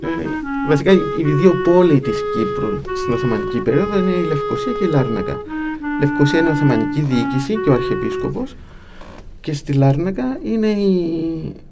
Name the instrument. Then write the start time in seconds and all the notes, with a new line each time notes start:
clarinet
0.00 E4
0.22 D#4
0.41 C#4
0.83 G#4
1.21 F#4
1.99 G#4
2.85 F#4
3.67 G#4
5.45 D#4
5.79 D4
7.06 C#4
7.52 F#4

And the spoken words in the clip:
Ε, βασικά οι οι δύο πόλοι της Κύπρου στην Οθωμανική περίοδο είναι η Λευκοσία και η Λάρνακα. Η Λευκοσία είναι η Οθωμανική διοίκηση και ο Αρχιεπίσκοπος και στη Λάρνακα είναι οι,